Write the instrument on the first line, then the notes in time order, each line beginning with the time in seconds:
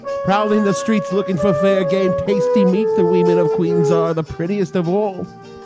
horn
0.02 C#5
1.36 D5
1.80 C#5
2.27 B4
2.72 A4
3.62 G#4